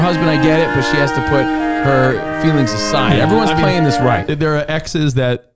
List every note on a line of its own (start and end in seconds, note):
0.00 0.53 C4
0.00 0.54 D#4
0.00 0.53 C5
0.00 1.06 G#5
0.53 1.05 D4
0.53 1.07 F4
0.53 1.59 A#4
1.05 1.57 D#4
1.05 1.85 D#4
1.05 1.58 G5
1.57 2.10 A#3
1.57 2.13 G#4
1.57 2.11 F5
1.85 2.11 D4
2.12 2.67 D#3
2.12 3.72 D#4
2.12 2.65 G4
2.12 3.04 D#5
2.65 3.18 G#3
2.65 3.18 C5
3.04 3.17 F5
3.18 3.71 D#3
3.18 3.99 A#4
3.18 3.72 G5
3.71 4.24 A#3
3.71 4.25 D4
3.71 4.25 F5
4.00 4.26 G#4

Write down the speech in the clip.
husband, I get it, but she has to put her feelings aside. Yeah, Everyone's I mean, playing this right. There are exes that